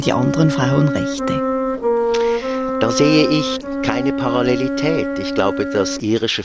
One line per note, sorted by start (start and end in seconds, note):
0.00 1.17 C#4
1.17 1.77 C4
1.81 2.40 A#3
2.40 3.60 C4
3.61 6.00 C#4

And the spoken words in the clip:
die anderen Frauenrechte? Da sehe ich keine Parallelität. Ich glaube, dass irische